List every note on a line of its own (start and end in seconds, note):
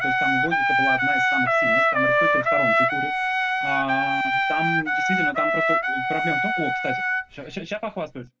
0.00 0.48 F#5
0.50 0.98 G5
0.98 1.46 F#5
1.46 1.94 E5
1.94 2.42 D5
2.44 2.89 E5
2.89 3.86 F#5
3.87 4.84 G5
4.85 5.33 F#5
5.34 5.82 E5
5.82 7.27 F#5